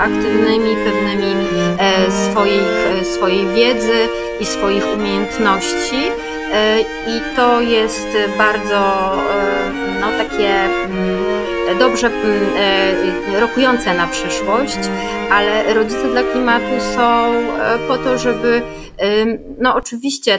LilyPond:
<<
  \new Staff \with { instrumentName = "violin" } { \time 4/4 \tempo 4 = 102 gis'4 c''4 d''4 dis''4 | f''4 d''2~ d''8 dis''8~ | dis''8 f''2 g''4.~ | g''4. gis''2 f''8~ |
f''8 fis''4 f''4 dis''4 cis''8~ | cis''8 gis''2 g''4.~ | g''8 f''2~ f''8 dis''4 | f''2 dis''2 | }
  \new Staff \with { instrumentName = "violin" } { \time 4/4 dis'4 gis'2 ais'4 | c''4 ais'2. | a'8 ais'2.~ ais'8~ | ais'8 c''2. gis'8~ |
gis'8 ais'4 gis'8 cis''8 ais'4.~ | ais'8 gis'4 ais'2 c''8~ | c''4 ais'4. gis'8 g'4 | c''4 ais'2. | }
  \new Staff \with { instrumentName = "viola" } { \time 4/4 c'4 dis'4 f'4 ais4 | f'2.~ f'8 dis'8~ | dis'8 d'8 dis'8 f'8 d'8 dis'4.~ | dis'2.~ dis'8 cis'8~ |
cis'4 dis'8 f'4 fis'4 f'8~ | f'8 dis'4 f'4 dis'4.~ | dis'2 d'4 dis'4~ | dis'4 d'4 g'2 | }
  \new Staff \with { instrumentName = "cello" } { \time 4/4 gis,4 gis4 g8 f8 g4 | a4 ais2~ ais8 c'8~ | c'8 ais8 c'8 d'8 ais8 dis'4. | d'8 c'8 ais8 gis2 cis'8 |
b8 ais8 c'8 cis'8 ais8 fis8 gis8 ais8~ | ais8 c'4 d'4 dis'8 d'8 c'8 | ais8 gis8 g8 gis8 ais4 c'8 ais8 | gis4 ais4 dis2 | }
>>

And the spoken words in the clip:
aktywnymi, pewnymi swoich, swojej wiedzy i swoich umiejętności. I to jest bardzo no, takie mm, dobrze mm, rokujące na przyszłość, ale rodzice dla klimatu są e, po to, żeby no oczywiście